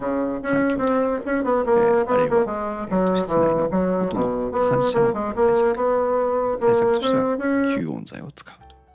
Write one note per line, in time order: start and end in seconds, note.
0.00 0.40 C#3
0.42 0.78 C#4
0.78 1.19 C4
1.25 1.43 C#4
1.43 1.64 B3
1.65 2.05 A#3
2.05 2.26 B3
2.30 2.45 A#3
2.45 2.86 G#3
2.90 3.27 F#3
3.27 3.68 E3
3.71 4.12 F#3
4.13 4.51 B2
4.51 4.92 B3
4.93 5.13 A#3
5.13 5.33 G#3
5.35 5.75 A#3
5.75 6.57 B3
6.60 7.00 A#3
7.00 7.38 C4
7.38 7.79 C#4